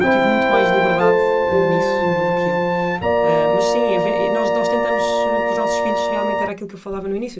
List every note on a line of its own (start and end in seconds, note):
0.00 0.50 C4
0.00 1.02 E4
0.00 3.02 C5
0.00 0.99 G5
0.50 0.99 A#3
0.99 1.49 A3
0.99 6.49 F4
0.99 2.99 A5
1.50 2.00 G3
2.00 3.00 F3
3.01 6.49 A#3
3.01 6.49 D5
3.01 6.49 A#5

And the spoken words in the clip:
Eu tive muito mais liberdade uh, nisso do, do, que ele. Uh, mas sim, nós, nós tentamos que os nossos filhos realmente era aquilo que eu falava no início,